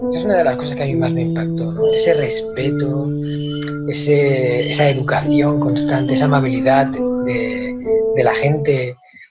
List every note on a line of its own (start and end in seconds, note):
0.00 0.87 B3
0.89 1.75 E3
1.75 2.58 A3
2.58 5.19 D3
5.24 6.07 D4
6.07 6.94 C4
6.96 7.83 B3
7.84 8.71 A3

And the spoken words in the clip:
Esa es una de las cosas que a mí más me impactó, ¿no? Ese respeto, esa educación constante, esa amabilidad de, la gente